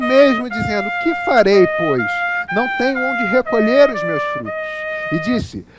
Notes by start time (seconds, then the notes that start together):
0.00 D#5
0.50 F5
1.51 D#5
1.97 F5
2.47 G5
2.94 F5
3.45 D#5
3.93 D5
4.45 D#5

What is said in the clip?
mesmo, dizendo: Que farei, pois? Não tenho onde recolher os meus frutos. E disse: